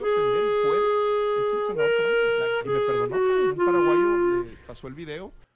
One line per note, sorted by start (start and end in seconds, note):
0.00 1.75 G#4
1.75 2.63 A#4
2.64 3.08 G#4
3.09 3.53 F#4
3.56 4.44 F4